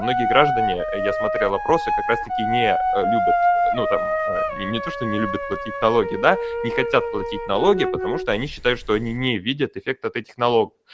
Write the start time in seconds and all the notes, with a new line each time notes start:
0.00 F#5
0.75 D#5
1.51 G#5
2.27 F#5
3.01 F5
3.74 D#5
4.49 C#5
6.00 A#4
7.52 F#4